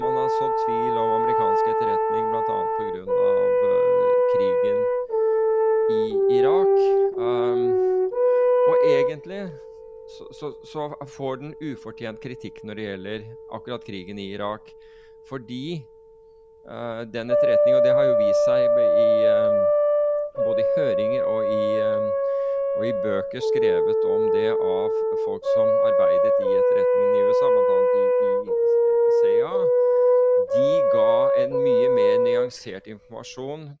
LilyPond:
\new Staff \with { instrumentName = "horn" } { \time 4/4 \tempo 4 = 59 a'2. b'4~ | b'4 a'4 g'4 fis'4 | b'4 a'2.~ | a'1~ |
a'4 d''2. | cis''2. a'4~ | a'4 cis''4 b'2 | ais'4 b'4 cis''4 b'4 | }